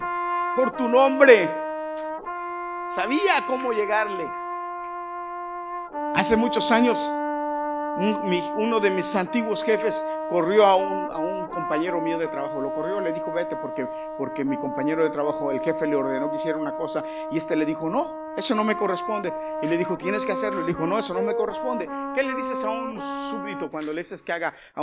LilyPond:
\new Staff \with { instrumentName = "trombone" } { \time 4/4 \tempo 4 = 81 f'4 dis'2 f'4~ | f'1 | d'1~ | d'8 dis'2 d'8 dis'8 f'8 |
d'8 dis'2. d'8~ | d'8 dis'2.~ dis'8~ | dis'4 f'4 dis'4 c'4 | cis'8 ais8 dis'8 cis'8 c'4 cis'4 | }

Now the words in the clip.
por tu nombre? Sabía cómo llegarle. Hace muchos años uno de mis antiguos jefes corrió a un, compañero mío de trabajo, lo corrió, le dijo vete porque, porque mi compañero de trabajo, el jefe le ordenó que hiciera una cosa y este le dijo no, eso no me corresponde. Y le dijo tienes que hacerlo. Y le dijo no, eso no me corresponde. ¿Qué le dices a un súbdito cuando le dices que haga, a